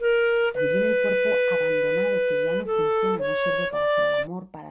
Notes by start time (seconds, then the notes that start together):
0.00 A#4
0.54 B4
2.65 A4
3.19 C#5
3.72 D5